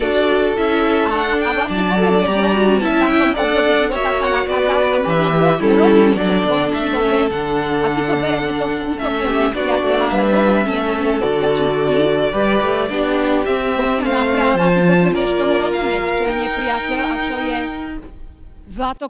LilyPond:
<<
  \new Staff \with { instrumentName = "violin" } { \time 4/4 \tempo 4 = 107 d''4 e''4 fis''8 g''8 a''4 | ais''4 a''8 g''8 fis''4 e''8 fis''8 | d''4 e''4 a'4 d''4 | e''4 fis''2. |
e''4 d''4 e''2 | d''1 | e''4 f''4 a''4 d''4 | f''4 g''2. | }
  \new Staff \with { instrumentName = "violin" } { \time 4/4 a'2. d''4~ | d''4 e''4 d''4 cis''4 | b'2 e'4 a'4~ | a'1~ |
a'8 g'8 fis'4 b'4 a'4~ | a'2 b'4 g'4~ | g'4 c''2 ais'4~ | ais'1 | }
  \new Staff \with { instrumentName = "viola" } { \time 4/4 fis'4 e'4 d'4. a'8 | g'8 fis'8 e'4 a'4 fis'4~ | fis'4 g'4 cis'4 d'4~ | d'8 cis'8 d'2. |
cis'4 d'2 cis'4 | fis'2 g'4 d'4 | c'2 f'2~ | f'4 dis'2. | }
  \new Staff \with { instrumentName = "cello" } { \time 4/4 d'4 cis'4 d'4 fis4 | g4 cis'4 d'4 ais4 | b4 e4 g4 fis8 d8 | a4 d2. |
a4 b8 a8 g4 a4 | d2 g8 a8 b4 | c'4 a4 f4 ais4~ | ais4 dis'2. | }
>>